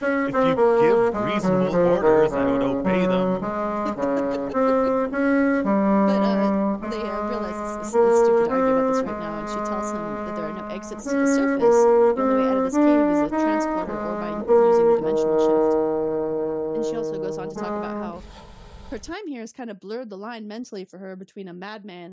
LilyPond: \new Staff \with { instrumentName = "bassoon" } { \time 4/4 \tempo 4 = 106 cis'8 c'8 ais4 gis8 fis8 f8 dis8 | cis4 fis4 gis4 cis4 | c'4 cis'4 g2 | gis2 ais4 c'4 |
gis2.~ gis8 cis'8~ | cis'8 ais4 c'4 d'4 dis'8~ | dis'8 gis4 ais4 dis4.~ | dis2. gis4 | }